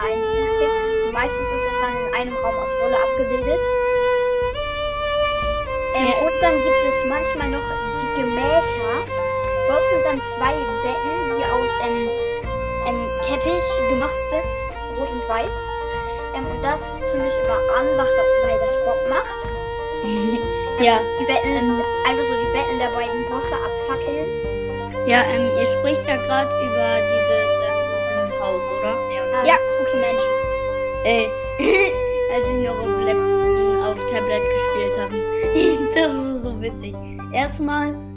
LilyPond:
\new Staff \with { instrumentName = "violin" } { \time 4/4 \tempo 4 = 53 a'4 b'4 c''4 b'4 | d''4 c''4. ais'4. | c''4 ais'2 c''4~ | c''4 ais'2 c''4~ |
c''4 ais'2.~ | ais'2 c''4 d''4~ | d''4 c''2. | b'4 g'4 b'4 a'4 | }